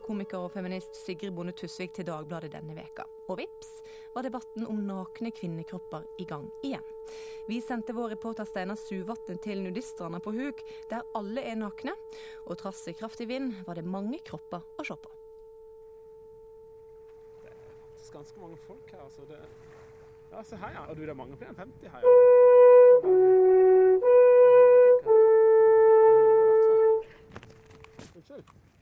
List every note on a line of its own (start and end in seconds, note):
0.00 22.00 A4
22.02 23.02 B4
23.03 24.01 F#4
24.01 25.01 B4
25.05 27.05 A4